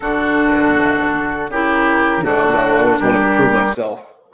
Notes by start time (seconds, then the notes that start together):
0.00 D3 D4 F#4 A4
1.49 C#3 E4 G4 A#4
2.22 D3 D4 F#4 A4
2.98 G3 G4 A#4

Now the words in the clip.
and um, you know I was I always wanted to prove myself